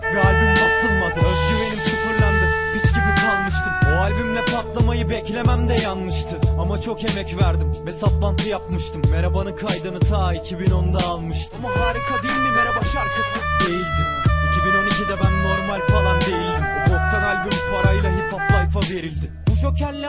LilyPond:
\new Staff \with { instrumentName = "oboe" } { \time 4/4 \tempo 4 = 103 a'2 b'4 a'4~ | a'4 g'4 fis'4 b'4 | a'1~ | a'1~ |
a'1 | b'8 cis''8 d''4 cis''4 d''8 e''8~ | e''8 d''4. cis''4 b'4 | a'8 g'8 fis'4 b'4 a'8 g'8 | }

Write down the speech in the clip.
Ve albüm basılmadı. Özgüvenim sıfırlandı Piç gibi kalmıştım. O albümle patlamayı beklemem de yanlıştı. Ama çok emek verdim ve saplantı yapmıştım. Merhabanın kaydını ta 2010'da almıştım. Ama harika değil mi? Merhaba şarkısı Değildi. 2012'de ben normal falan değildim. O boktan albüm parayla hip hop life'a verildi. Bu Joker'le